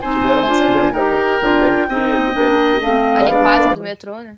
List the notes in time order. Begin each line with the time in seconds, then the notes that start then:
0.00 C4 D#4 C5 G#5
0.46 D4 F4
0.92 D#4 G4 A#4 G5
1.41 D4 F4
1.88 C4 D#4 D#5
2.32 A#3 D4
2.80 A3 C4 F5
3.27 B3 D4 D5